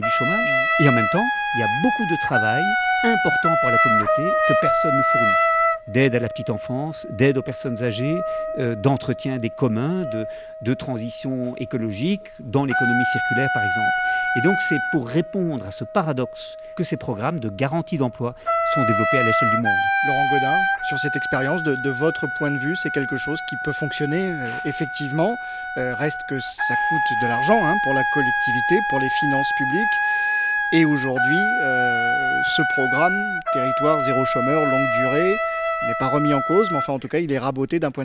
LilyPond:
\new Staff \with { instrumentName = "trumpet" } { \time 4/4 \tempo 4 = 52 e''4 gis''4 fis''4 e''8 dis''8 | e''4 dis''2.~ | dis''2. fis''4~ | fis''4 dis''2. |
e''4 g''4 fis''2~ | fis''2. gis''4~ | gis''2. fis''4~ | fis''4 e''2. | }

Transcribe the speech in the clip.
du chômage, mmh. et en même temps, il y a beaucoup de travail important pour la communauté que personne ne fournit d'aide à la petite enfance, d'aide aux personnes âgées, euh, d'entretien des communs, de, transition écologique, dans l'économie circulaire par exemple. Et donc c'est pour répondre à ce paradoxe que ces programmes de garantie d'emploi sont développés à l'échelle du monde. Laurent Godin, sur cette expérience, de, votre point de vue, c'est quelque chose qui peut fonctionner euh, effectivement. Euh, reste que ça coûte de l'argent hein, pour la collectivité, pour les finances publiques. Et aujourd'hui, ce programme, Territoire zéro chômeur, longue durée, n'est pas remis en cause, mais enfin en tout cas il est raboté d'un point